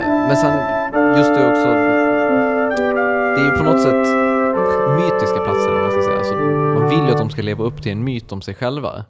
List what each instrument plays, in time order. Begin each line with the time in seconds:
0.00 tuba D4, trombone E4, horn E5, trumpet A5
0.50 tuba C#4
0.92 tuba D4, trombone A4, horn D5, trumpet F5
2.27 tuba C4
2.70 tuba B3, trombone G4, trumpet G5
2.95 trumpet F5
3.63 tuba C4, horn C5, trumpet E5
4.53 tuba F#3, trombone A4, trumpet D5
5.45 tuba G3, horn B4
5.91 trombone G4
6.36 tuba D3, horn A4
6.80 trombone F#4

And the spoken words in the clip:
Eh, men sen just det också, det är ju på något sätt mytiska platser om man ska säga. Alltså, man vill ju att de ska leva upp till en myt om sig själva.